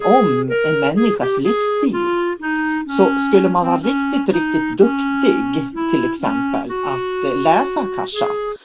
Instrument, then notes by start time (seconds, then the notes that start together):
clarinet
0.00 G#4
0.47 A#4
0.94 G#4
1.20 G4
1.42 G#4
1.90 F4
2.39 D#4
2.85 C#4
3.59 C4
3.80 C#4
4.30 D#4
4.78 C#4
5.72 E4
6.18 C#4
6.66 F#4
8.11 G#4